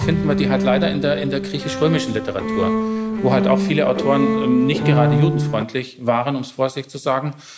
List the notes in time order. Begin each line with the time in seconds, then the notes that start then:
0.00 G3
1.59 C4
2.40 A3
3.16 G3
4.00 A3
4.80 D3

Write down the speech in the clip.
finden wir die halt leider in der, in der griechisch-römischen Literatur wo halt auch viele Autoren ähm, nicht gerade judenfreundlich waren, um es vorsichtig zu sagen,